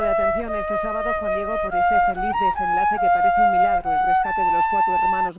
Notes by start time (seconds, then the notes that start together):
0.00 E5
0.45 D#5
1.70 F5
2.14 F#5
2.32 A#5
2.55 G#5
2.96 F5
3.82 F#5
4.23 A5